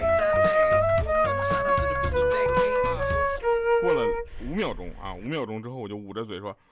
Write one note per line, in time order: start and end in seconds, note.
0.00 0.19 E5
0.19 0.80 D#5
0.80 1.02 E5
1.05 1.26 D#5
1.26 2.11 C#5
2.11 2.96 B4
2.96 3.39 C#5
3.42 4.27 A#4